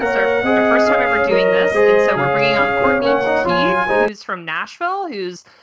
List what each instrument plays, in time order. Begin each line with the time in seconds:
0.00 tuba A#3, trombone A#4, horn C#5, trumpet F#5
0.41 tuba C4, trombone G#4, horn D#5
0.86 tuba C#4, trumpet F5
1.09 horn C#5
1.27 tuba F#3, trombone A#4, trumpet D#5
1.72 tuba G#3, trombone G#4, horn C5
2.15 tuba C#3, horn C#5, trumpet F5
2.58 tuba C#4
2.82 tuba C4
3.01 tuba A#3, trombone C#4, trumpet F#5
3.26 trombone D#4
3.44 tuba F3, trombone F4, trumpet G#5
3.65 tuba F#3
3.87 tuba G#3, trombone D#4, horn C5